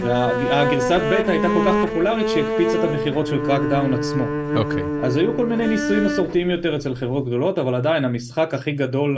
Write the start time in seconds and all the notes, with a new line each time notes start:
0.00 B3
0.95 A3
1.25 G#3
1.87 A3
3.15 D3
5.62 D4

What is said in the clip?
והגרסת בטא הייתה כל כך פופולרית שהיא הקפיצה את המחירות של Crackdown עצמו. אוקיי. Okay. אז היו כל מיני ניסויים מסורתיים יותר אצל חברות גדולות, אבל עדיין המשחק הכי גדול